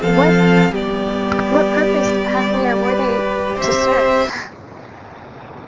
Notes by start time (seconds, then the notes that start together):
0.00 F3 C4 A4 F5
0.70 G3 B3 G4 D5
2.84 G4 B4
3.56 C4 C5 E5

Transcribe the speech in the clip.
What what purpose have they or were they to serve?